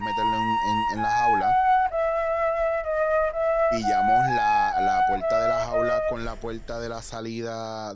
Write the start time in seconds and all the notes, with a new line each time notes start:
0.00 A#5
0.96 G#5
1.40 F#5
1.90 E5
2.83 D#5
3.32 E5
3.81 F#5
4.27 G#5
4.71 F#5
5.20 E5
5.70 D#5